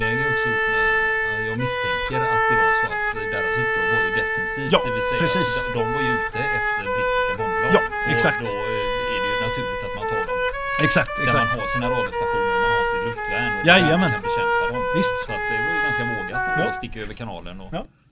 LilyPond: \new Staff \with { instrumentName = "oboe" } { \time 4/4 \tempo 4 = 114 a'2. b'4 | a'4. gis'8 a'2~ | a'4 b'2 a'4 | gis'4 b'4 a'4 gis'4 |
b'2. a'8 b'8 | cis''4 d''4 cis''8 b'8 ais'4~ | ais'4 gis'4 fis'8 gis'8 ais'4 | b'4 gis'2 fis'4 | }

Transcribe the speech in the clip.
det hänger också ihop med, jag misstänker att det var så att deras uppdrag var ju defensivt. Ja, det vill säga precis. att de, de var ju ute efter brittiska bombplan. Ja, och exakt. då är det ju naturligt att man tar dem. Exakt, Där exakt. man har sina radarstationer och man har sitt luftvärn och det är där man Jajamän. kan bekämpa dem. Visst. Så att det var ju ganska vågat ändå Ja. att sticka över kanalen och Ja.